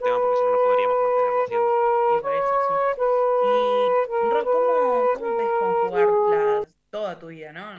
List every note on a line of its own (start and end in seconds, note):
0.00 1.48 B4
1.48 2.21 A#4
2.21 2.95 C#5
2.97 4.06 B4
4.06 4.43 A#4
4.43 5.17 B4
5.19 5.90 A#4
5.90 6.64 G#4